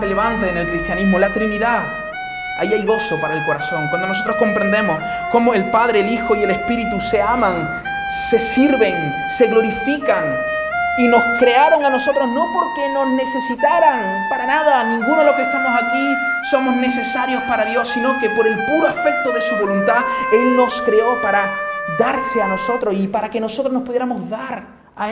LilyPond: \new Staff \with { instrumentName = "trumpet" } { \time 4/4 \tempo 4 = 84 dis''2. fis''4 | gis''4 fis''4 dis''4 f''4~ | f''2. g''4~ | g''2 dis''4 f''4 |
g''8 gis''8 ais''2 a''4~ | a''4 f''2 g''4~ | g''4 gis''4 g''8 f''8 dis''8 d''8 | c''4 d''2 c''4 | }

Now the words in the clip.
relevantes en el cristianismo, la Trinidad. Ahí hay gozo para el corazón. Cuando nosotros comprendemos cómo el Padre, el Hijo y el Espíritu se aman se sirven, se glorifican y nos crearon a nosotros no porque nos necesitaran para nada, ninguno de los que estamos aquí somos necesarios para Dios, sino que por el puro afecto de su voluntad, Él nos creó para darse a nosotros y para que nosotros nos pudiéramos dar a